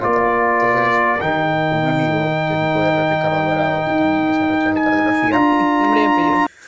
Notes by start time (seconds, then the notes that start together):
0.00 A#3 F4 A#4 D5
1.20 D#3 D#4 G5
3.86 D#4
4.75 G#5
5.31 D4 F4 A#5